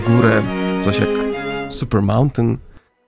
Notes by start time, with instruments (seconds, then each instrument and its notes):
0.00 cello A#3, viola C#4, violin F4 C#5
0.24 cello G#3
0.43 cello F#3, violin A#4 D#5
0.87 cello G#3, viola C4, violin G#4
1.31 cello C#3, viola G#3, violin F5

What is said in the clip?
górę, coś jak Super Mountain.